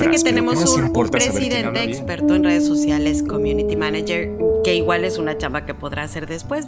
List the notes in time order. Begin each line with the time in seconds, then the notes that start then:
0.00 E4
1.10 C#4
2.18 D4
3.29 G#3
4.37 A3